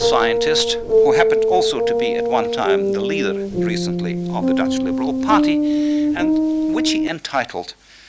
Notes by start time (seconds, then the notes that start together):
0.00 A#3
0.87 A3
1.75 A#3
2.63 G3
3.54 F3
4.40 C4
5.27 D4
6.18 D#4